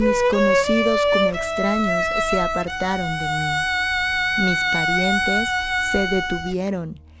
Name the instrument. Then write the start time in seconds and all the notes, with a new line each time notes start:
violin
0.00 B4
0.33 C#5
0.64 D5
1.33 E5
2.66 F#5